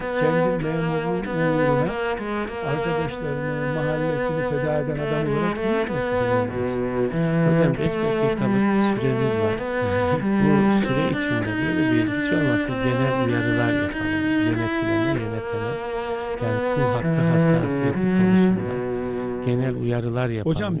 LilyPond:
\new Staff \with { instrumentName = "cello" } { \time 4/4 \tempo 4 = 97 b4 ais4 b4 ais8 gis8 | ais4 b2. | a8 gis8 a8 b4 b,4 e8~ | e8 a4 g4 a4 b8~ |
b8 g4 c'8 d'8 dis'4 d'8~ | d'8 c'4 d'4 dis'4 e'8~ | e'8 ais2 b4 e8~ | e8 cis8 fis4 b,2 | }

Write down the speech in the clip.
kendi memurluğu uğruna arkadaşlarını, mahallesini feda eden adam olarak bilinmesin. Bilinmesin. Hocam 5 dakikalık süremiz var. Bu süre içinde böyle bir hiç olmazsa genel uyarılar yapalım. Yönetilene, yönetene. Yani kul hakkı hassasiyeti konusunda genel uyarılar yapalım. Hocam